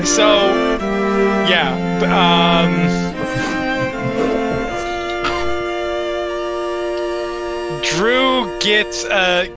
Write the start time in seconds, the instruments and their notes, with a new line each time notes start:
0.00 cello A#3, viola D4, violin F4 D5
0.40 cello A3, viola C4
0.79 cello G3, viola A#3, violin G4 E5
1.58 cello F3, viola C4, violin A4 F5
3.11 cello C4, viola D#4, violin C5 G5
3.90 cello A3, viola C4, violin F5
4.69 cello A#3, viola F4, violin D5
6.28 violin A#5